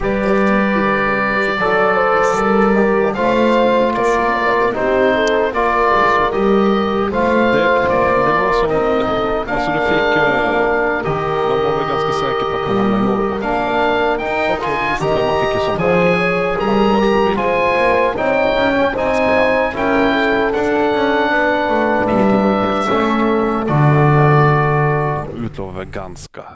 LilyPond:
<<
  \new Staff \with { instrumentName = "oboe" } { \time 4/4 \tempo 4 = 76 d''1 | f''4 d''4 c''4 d''4 | dis''4 f''4 d''4 dis''4 | f''2 dis''2~ |
dis''4 f''4 g''8 gis''8 ais''4 | gis''4 ais''4 gis''4 g''4 | gis''4 g''4 fis''2 | e''2 d''2 | }
  \new Staff \with { instrumentName = "horn" } { \time 4/4 b'2 d''8 c''8 ais'4 | c''4 ais'4 g'8 a'8 ais'4~ | ais'4 c''4. ais'4 a'8 | ais'1~ |
ais'2. dis''4 | c''8 cis''8 ais'4 c''4 cis''4 | c''4 ais'8 a'4. b'4~ | b'4 a'2. | }
  \new Staff \with { instrumentName = "trombone" } { \time 4/4 g'2 a'4. g'8 | f'2 dis'4 f'4 | g'4 f'2 dis'4 | d'2 g'2~ |
g'4 d'4 dis'8 f'8 g'4 | gis'4. g'8 f'4 dis'8. cis'16 | dis'4 e'4 d'2~ | d'4 cis'4 fis'2 | }
  \new Staff \with { instrumentName = "double bass" } { \time 4/4 g2 fis4 g4 | a4 ais4 c'4 ais8 gis8 | g4 a4 ais4 c'4 | ais8 gis8 ais4 dis2 |
g4 ais4 dis'4 dis4 | f4 g4 gis8 ais8 c'8 cis'8 | c'4 cis'4 d'8 cis'8 b8 a8 | g4 a4 d2 | }
>>